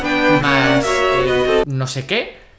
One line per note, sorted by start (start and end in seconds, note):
0.00 0.41 B3
0.00 0.42 D4
0.00 0.42 B4
0.00 0.42 G5
0.42 1.23 A#3
0.42 0.83 C#4
0.42 0.62 C#5
0.42 0.82 F#5
0.62 0.83 D5
0.82 1.63 F#4
0.82 1.26 C#5
0.82 1.23 E5
1.24 1.44 B3
1.24 1.47 B4
1.24 1.63 D#5
1.45 1.63 C4
1.45 1.63 A4